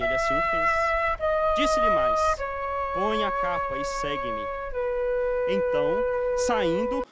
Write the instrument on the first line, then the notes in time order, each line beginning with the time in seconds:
flute
0.00 E5
1.19 D#5
2.37 C#5
4.72 B4